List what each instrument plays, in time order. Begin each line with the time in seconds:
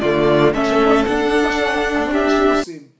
0.00 cello D3, viola A3, violin F4 D5
0.53 cello A3, viola C#4, violin A4 E5
1.05 cello D4, viola D4, violin F#5
2.12 violin G4 E5